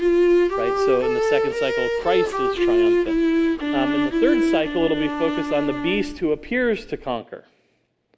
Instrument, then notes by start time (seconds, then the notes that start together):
viola
0.00 F4
0.49 G4
1.01 A4
1.52 A#4
2.04 A4
2.31 G4
2.56 F4
3.06 E4
3.60 D4
4.11 E4
4.63 D4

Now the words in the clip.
Right? So in the second cycle, Christ is triumphant. Um, in the third cycle, it'll be focused on the beast who appears to conquer.